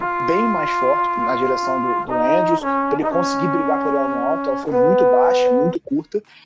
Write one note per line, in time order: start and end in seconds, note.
0.00 2.08 F4
2.09 2.61 D#4
2.61 3.00 C#4
3.03 3.11 D#4
3.11 4.67 C#4
4.71 5.75 B3